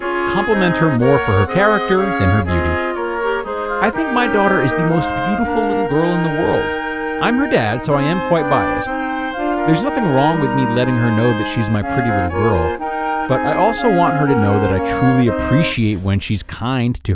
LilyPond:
<<
  \new Staff \with { instrumentName = "flute" } { \time 4/4 \tempo 4 = 122 cis''4 dis''4 fis''2 | f''4 dis''4 cis''4 c''4 | ais'4 dis''4 f''2 | g''1 |
gis''4 g''2 f''4 | g''8 gis''8 ais''4 gis''2 | f''4 gis''4 g''4 gis''4 | f''4 fis''4 f''4 dis''4 | }
  \new Staff \with { instrumentName = "oboe" } { \time 4/4 gis'2 cis''4 dis''4 | cis''4 gis'4 ais'4 dis'8 f'8 | g'2 c''4 ais'4~ | ais'1 |
c''4 d''4 c''4. ais'8~ | ais'2 c''2 | gis'4 cis''8 c''8 ais'4 gis'4~ | gis'4 ais'8 c''8 cis''4 c''4 | }
  \new Staff \with { instrumentName = "clarinet" } { \time 4/4 f'4 dis'4 ais'4 gis'4~ | gis'4 f'4. g'8 gis'4 | dis'2. d'4 | dis'1~ |
dis'4 d'4 dis'4 f'4 | dis'1 | cis'8 dis'8 f'4 dis'2 | cis'2. dis'4 | }
  \new Staff \with { instrumentName = "bassoon" } { \time 4/4 cis'4 c'4 ais4 c'4 | cis'4 c'4 ais4 gis4 | dis'8 cis'8 c'8 ais8 gis4 ais4 | dis2. dis'4 |
c'4 b4 c'4 d'4 | dis'4 g4 gis2 | cis'8 c'8 ais4 dis'4 c'4 | cis'8 c'8 ais2 c'4 | }
>>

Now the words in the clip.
compliment her more for her character than her beauty. I think my daughter is the most beautiful little girl in the world. I'm her dad, so I am quite biased. There's nothing wrong with me letting her know that she's my pretty little girl, but I also want her to know that I truly appreciate when she's kind to